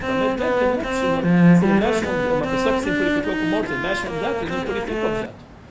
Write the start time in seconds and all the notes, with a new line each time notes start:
0.01 C4
0.38 B3
0.83 C4
1.23 F3
1.62 G3
1.82 A3
2.04 B3
2.43 C4
2.83 D4
3.23 D#4
3.66 F4
4.07 A#3
4.49 C4
4.66 A#3
4.88 A3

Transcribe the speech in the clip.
Também, ele não, se ele mexe um, uma pessoa que se impurificou com morto, ele mexe um objeto, ele não impurifica o objeto.